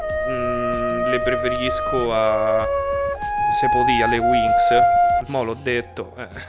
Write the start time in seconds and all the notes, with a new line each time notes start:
0.00 D#5
2.11 C#5
3.14 G#5
4.18 F5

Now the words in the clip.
mm, le preferisco a, se può dire, alle Wings, mo l'ho detto, eh,